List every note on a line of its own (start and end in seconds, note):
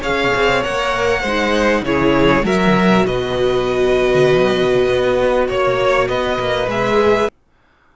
0.00 0.33 C#4
0.00 0.62 G#4
0.00 1.21 C#5
0.00 0.63 F5
0.35 0.64 C4
0.62 1.23 A#3
0.62 1.23 A#4
0.62 1.84 F#5
1.21 1.81 G#3
1.21 1.85 D#4
1.21 1.82 C5
1.81 2.42 C#3
1.81 2.43 E4
1.81 2.45 G#4
1.81 2.45 C#5
2.43 3.04 F#3
2.43 6.68 F#4
2.43 3.05 A#4
2.43 3.06 E5
3.06 4.88 B2
3.06 5.47 B4
3.06 5.48 D#5
4.89 5.48 B3
5.47 6.08 A#3
5.47 6.08 C#5
6.08 6.38 B3
6.08 7.29 B4
6.08 6.68 D#5
6.39 6.67 A#3
6.67 7.28 G#3
6.67 7.29 G#4
6.67 7.29 E5